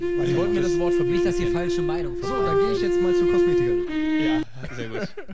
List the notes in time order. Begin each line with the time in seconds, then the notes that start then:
0.00 F4
2.22 G4
2.76 F4
3.88 D#4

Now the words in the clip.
Sie wollten mir das Wort verbieten. Nicht, dass hier Ken. falsche Meinung so, verbreitet dann gehe ich jetzt mal zur Kosmetikerin. Ja, sehr gut.